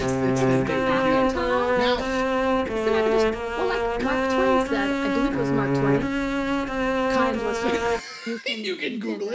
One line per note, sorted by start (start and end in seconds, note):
0.00 0.66 C3
0.67 1.33 C4
1.33 1.98 B3
1.98 2.65 C4
2.68 3.33 A3
3.33 3.99 A#3
4.03 4.66 C4
4.66 5.32 C#4
5.34 6.01 C#3
6.01 6.67 C#4
6.67 7.34 C4
7.34 7.99 A#3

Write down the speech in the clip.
it's, it's the new computer Macintosh. now It's the Macintosh. Well, like Mark Twain said, I believe it was Mark Twain. Kind listener, you can You can Google it.